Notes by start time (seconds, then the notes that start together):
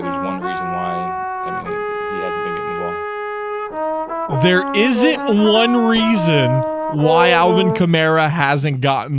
0.00 C#4
0.41 F#4
1.65 G#4
3.71 D#4
4.08 E4
4.32 D#4
4.53 C#4
4.93 B3
5.15 C#4
5.36 D#4
5.44 E4
5.54 F#4
5.98 E4
6.15 D#4
7.00 B3
7.41 A3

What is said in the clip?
there's one reason why. I mean, it, he hasn't been getting the ball. There isn't one reason why Alvin Kamara hasn't gotten